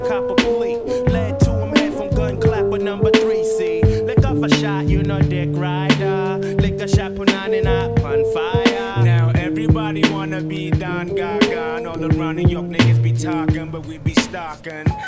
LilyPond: \new Staff \with { instrumentName = "tuba" } { \time 4/4 \tempo 4 = 141 b4 ais4 b4 cis'4 | d'8 cis'8 b8 a8 g4 a4~ | a2 d2~ | d2 g2~ |
g4. a8 ais4 a4 | ais4 ais,4 dis2~ | dis4. f8 g8 gis8 ais4 | dis4 f4 ais,4 dis4 | }